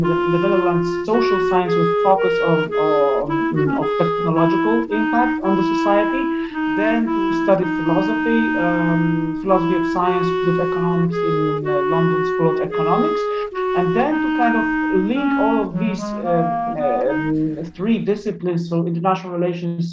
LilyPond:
\new Staff \with { instrumentName = "clarinet" } { \time 4/4 \tempo 4 = 111 f'2 fis'4 gis'4 | ais'4 gis'4 e'8 fis'16 cis'16 gis'4 | e'4 dis'4 e'2 | dis'4 e'4 dis'2~ |
dis'4. e'4 fis'4.~ | fis'8 gis'4 fis'2 gis'8~ | gis'4 fis'4 dis'2 | cis'4 fis8 gis8 ais4 b8 dis'8 | }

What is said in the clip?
the, the, Netherlands, social science with focus on, on mm, of technological impact on the society. Then to study philosophy, um, philosophy of science with economics in London School of Economics, and then to kind of link all of these um, three disciplines, so international relations,